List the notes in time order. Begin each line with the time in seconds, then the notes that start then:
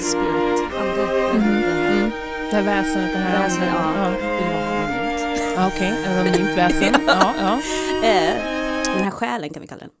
0.00 A#3 D4 F4 A#4
0.69 C4 G4 C5 D#5
1.39 D4 F4 A#4 F5
2.08 D#4 G5
3.15 D4
3.47 C4 C5
3.84 A#3
4.19 G#3 F5
4.88 A#3 D4 A#4
5.58 D#3 D#4 G5
6.94 D#4 A#5
7.65 F#4 D#5
8.37 C4 D#4 G#5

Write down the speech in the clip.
Spirit, ande. Mhm. Det här Mm. Det här väsenet, det här Väsen, andra. ja. ja. vill vara anonymt. ja Okej, ett anonymt väsen. ja. Ja, Eh, den här själen kan vi kalla den.